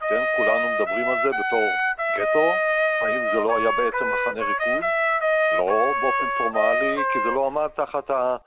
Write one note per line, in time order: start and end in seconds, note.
0.00 0.86 D#5
0.86 1.29 E5
1.31 1.96 F#5
1.98 2.19 E5
2.19 3.48 D#5
3.48 3.92 C#5
3.92 4.36 B4
4.39 4.58 C#5
4.58 4.80 D#5
4.81 5.20 E5
5.20 5.64 D#5
5.67 6.53 C#5
6.53 6.96 D#5
6.96 7.40 C5